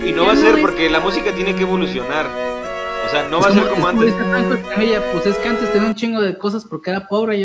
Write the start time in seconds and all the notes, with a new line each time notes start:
0.00 C#4 F4 G#4 C#5
0.65 A#3 A#4
1.30 F#3 F#4
1.98 B3 B4 D#5
2.62 A#3 C#5 E5
3.28 B3 B4 D#5
3.94 F#3 A#4 C#5
4.61 B3 B4 D#5
5.26 A#3 G#4 E5
5.62 G#3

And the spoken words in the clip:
Y no Ya va a ser es- porque la música tiene que evolucionar. O sea, no va como, a ser como antes. Franco Escamilla, pues es que antes tenía un chingo de cosas porque era pobre y